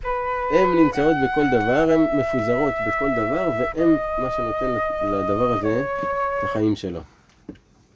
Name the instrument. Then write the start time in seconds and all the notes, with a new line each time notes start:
flute
0.03 B4
0.92 F#5
1.87 E5
3.77 D#5
5.63 C#5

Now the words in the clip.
הן נמצאות בכל דבר, הן מפוזרות בכל דבר, והן מה שנותן לדבר הזה את החיים שלו.